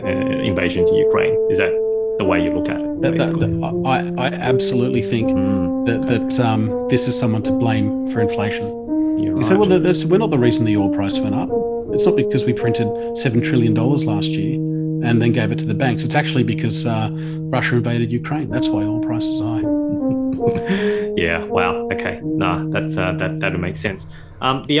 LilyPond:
\new Staff \with { instrumentName = "tuba" } { \time 4/4 \tempo 4 = 81 c'4 a2 d'4 | e4 f4 g4 c'4~ | c'4 b4 c'4 ais4 | dis'4 dis4 dis'8 d'8 c'8 ais8 |
gis4 ais4 dis2~ | dis1~ | dis4 dis'4. d'8 c'8 ais8 | gis4 ais4 dis2 | }